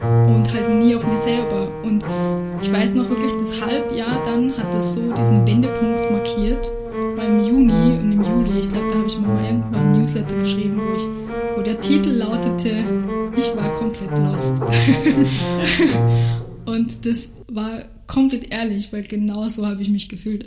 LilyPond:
\new Staff \with { instrumentName = "double bass" } { \time 4/4 \tempo 4 = 117 ais,4 ais4 dis2 | f4 g4 a4 ais4 | dis4 f4 ais,4 ais4~ | ais4. a8 ais4 e4 |
f8 g8 a4 a,4 d4 | g4 a4 ais4 g4 | f4 g8 a8 ais8 dis4 d8 | c8 ais,8 dis8 c8 f4 ais,4 | }